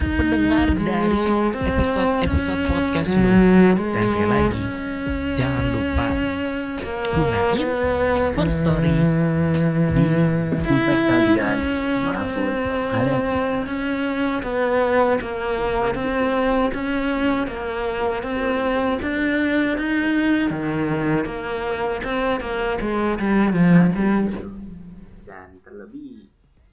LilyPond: \new Staff \with { instrumentName = "cello" } { \time 4/4 \tempo 4 = 79 dis'4 gis4 c'4 cis'4 | fis4 gis4 cis'2~ | cis'4 ais4 b4 e4~ | e2 e'4 cis'4 |
c'2 cis'4 b4 | ais4 c'4 cis'4 ais4 | c'4 d'4 dis'4 dis4 | ais4 c'8 ais8 gis8 g8 f8 g8 | }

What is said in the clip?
pendengar dari episode-episode podcast lu. Dan sekali lagi jangan lupa gunain first story di device kalian mana pun kalian suka. Oke lanjut ya. Jadi sebenarnya ya teori itu intinya adalah kita sebagai laki-laki atau perempuan ya memiliki spesial masing-masing gitu. Dan terlebih